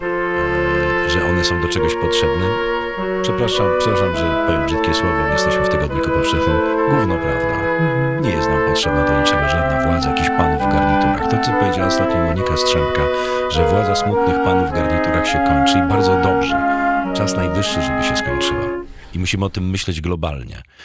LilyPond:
<<
  \new Staff \with { instrumentName = "flute" } { \time 4/4 \tempo 4 = 102 c''2. cis''4~ | cis''2 d''4 e''4 | cis''4 d''4 b'4 c''4 | b'2 c''4 d''4 |
e''4 fis''4 g''4 fis''4 | e''4 dis''2 f''4 | fis''4 dis''4 f''4 fis''4 | f''4 dis''2 cis''4 | }
  \new Staff \with { instrumentName = "oboe" } { \time 4/4 a'2. ais'4~ | ais'2 b'2 | a'2 b'4. a'8 | gis'2 a'4 g'4~ |
g'4 a'4 b'4 a'4 | g'8 a'8 b'2. | ais'4 gis'2 ais'4 | f'4 ais'4 gis'2 | }
  \new Staff \with { instrumentName = "clarinet" } { \time 4/4 f'1~ | f'4 fis'2 e'4~ | e'4 fis'4 e'2~ | e'2. d'4 |
c'2 d'4 c'8 d'8 | e'4 fis'2 gis'4 | cis'4 dis'4 cis'2~ | cis'2 c'4 f'4 | }
  \new Staff \with { instrumentName = "bassoon" } { \time 4/4 f2. ais4~ | ais4 fis4 b4 gis4 | a4 fis4 gis4 a4 | e2 a4 b4 |
c'4 a4 g4 a8 b8 | c'4 b2 ais8 gis8 | ais4 c'4 cis'4 ais4 | gis4 fis4 gis4 cis4 | }
>>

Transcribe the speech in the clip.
e, że one są do czegoś potrzebne. Przepraszam, przepraszam, że powiem brzydkie słowo, bo jesteśmy w Tygodniku Powszechnym. Gówno prawda. Nie jest nam potrzebna do niczego żadna władza jakichś panów w garniturach. To, co powiedziała ostatnio Monika Strzemka, że władza smutnych panów w garniturach się kończy i bardzo dobrze. Czas najwyższy, żeby się skończyła. I musimy o tym myśleć globalnie,